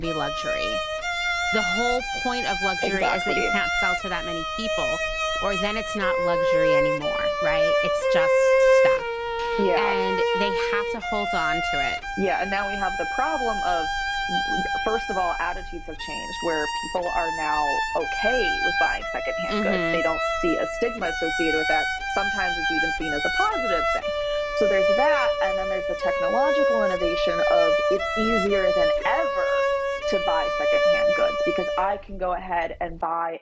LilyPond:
\new Staff \with { instrumentName = "violin" } { \time 4/4 \tempo 4 = 60 dis''4 f''4 g''4 f''4 | dis''2 c''4 d''4 | c''4 ais'2 f''4 | g''1 |
ais''4 a''4 g''4 e''4~ | e''4 fis''4 g''4 fis''8 e''8 | d''2 cis''4 d''4 | e''8 d''8 cis''4 d''2 | }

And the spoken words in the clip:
be luxury. The whole point of luxury is that you can't sell to that many people, or then it's not luxury anymore, right? It's just stuff. Yeah And they have to hold on to it. Yeah, and now we have the problem of first of all, attitudes have changed where people are now okay with buying secondhand Mhm. goods. They don't see a stigma associated with that. Sometimes it's even seen as a positive thing. So there's that, and then there's the technological innovation of it's easier than ever to buy secondhand goods because I can go ahead and buy